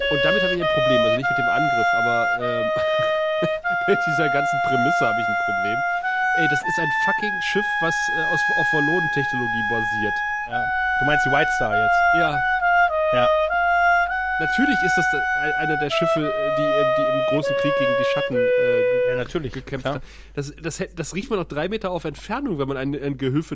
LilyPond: \new Staff \with { instrumentName = "clarinet" } { \time 4/4 \tempo 4 = 100 cis''4 dis''4 f''2 | dis''2 f''2~ | f''2 fis''4 a''4 | gis''1~ |
gis''4. fis''2 f''8~ | f''8 fis''8 f''8 dis''4 f''4 fis''8~ | fis''2~ fis''8 e''8 dis''4~ | dis''4 cis''4. b'4. | }